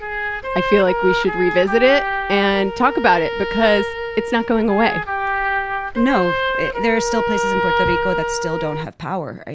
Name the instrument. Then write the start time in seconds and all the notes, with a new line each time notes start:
oboe
0.00 G#4
0.42 C5
0.86 A#4
1.26 G#4
1.66 G4
2.53 A#4
4.67 G#4
5.06 G4
5.95 C5
6.73 A#4